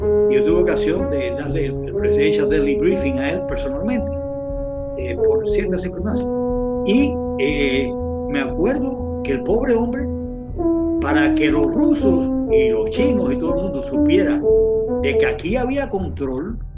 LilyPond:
\new Staff \with { instrumentName = "tuba" } { \time 4/4 \tempo 4 = 125 gis2 cis'4 cis4 | gis2 cis'2~ | cis'2~ cis'8. a8 gis8 fis16~ | fis8. b2.~ b16~ |
b1~ | b2 e'4 dis'4 | e'8 d'8 c'4 a4 b4 | cis'4 d'4 a4 b8 a8 | }